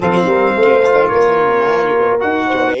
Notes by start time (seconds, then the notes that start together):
0.00 F3 C4 A4 F5
0.25 G3 A#4
0.55 A3 C5
0.85 F4
1.08 A#3 A#4 C#5
2.19 D#4 F#4 F#5
2.46 C5